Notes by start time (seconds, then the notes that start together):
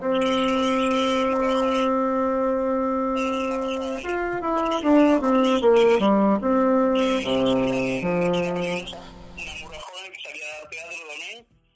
0.00 C4
4.03 F4
4.41 E4
4.82 D4
5.20 C4
5.61 A#3
5.99 G3
6.41 C4
7.23 C3
8.01 F3